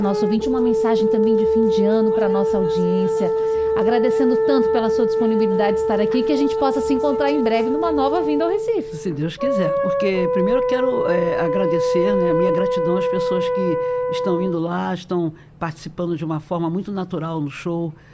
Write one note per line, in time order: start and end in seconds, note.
0.00 0.38 G#4
0.39 9.37 A4
9.37 10.12 C#5
10.13 14.62 B4